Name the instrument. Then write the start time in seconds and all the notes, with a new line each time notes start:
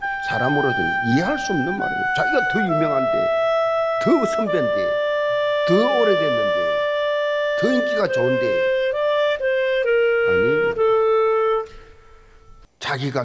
clarinet
0.00 G5
1.78 F#5
2.67 E5
4.45 D5
8.06 C5
8.92 D5
9.39 C5
9.84 A#4
10.75 A4